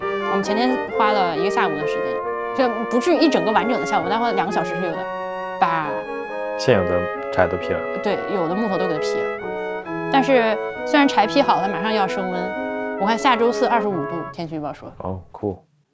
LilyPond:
<<
  \new Staff \with { instrumentName = "trumpet" } { \time 4/4 \tempo 4 = 134 d''4 dis''4 f''4 dis''4~ | dis''4 d''2 dis''4 | f''4 fis''4 gis''4 ais''4~ | ais''4 gis''2 dis''4 |
e''2. dis''4 | e''4 fis''4 gis''4 fis''4~ | fis''4 gis''2 fis''4~ | fis''4 e''4 dis''4 cis''4 | }
  \new Staff \with { instrumentName = "horn" } { \time 4/4 ais'8 a'8 g'4 c''4 ais'4 | c''4 ais'2 gis'4~ | gis'4 ais'4 cis''2~ | cis''4 c''8 ais'8 c''2 |
cis''2. b'4~ | b'4 a'4 gis'4 cis''4 | b'2.~ b'8 a'8 | gis'1 | }
  \new Staff \with { instrumentName = "trombone" } { \time 4/4 g'8 f'8 dis'8 d'8 c'4 g'4 | f'2. dis'4 | cis'2 gis'4 fis'4~ | fis'8 f'8 dis'8 cis'8 dis'4 gis'4~ |
gis'2 fis'2 | gis'4 dis'4 e'2 | dis'4 e'2~ e'8 dis'8~ | dis'4. cis'4 c'8 e'4 | }
  \new Staff \with { instrumentName = "tuba" } { \time 4/4 g4 c'8 ais8 a4 g4 | a4 ais2 c'4 | cis'4 ais4 f4 fis4~ | fis4 gis2. |
cis'4 b4 ais4 b8 a8 | gis4 fis4 e4 a4 | b4 e8 fis8 gis8 a8 b4 | c'4 cis'4 gis4 cis4 | }
>>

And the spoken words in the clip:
我们前天花了一个下午的时间，这不至于一整个完整的下午，但花了两个小时是有的，把现有的柴都劈了。对有的木头都给它劈了。但是虽然柴劈好了，马上要升温，我看下周四二十五度，天气预报说，哦，酷。